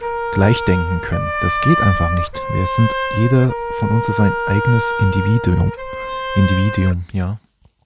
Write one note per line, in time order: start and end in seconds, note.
0.00 1.11 A#4
1.11 2.27 D5
2.33 3.48 C5
3.48 5.77 A#4
5.77 6.92 C5